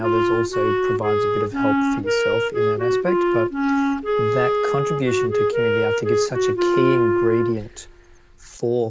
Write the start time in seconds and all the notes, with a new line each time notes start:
0.00 F4
0.49 F#4
0.99 G#4
1.50 C#4
2.03 A#4
2.52 G#4
2.77 F#4
3.03 F4
3.49 C#4
4.02 G#4
5.04 F#4
5.29 G#4
5.52 A#4
6.02 G#4
6.31 F#4
6.55 F4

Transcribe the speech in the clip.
others also provides a bit of help for yourself in that aspect. But that contribution to community, I think, is such a key ingredient for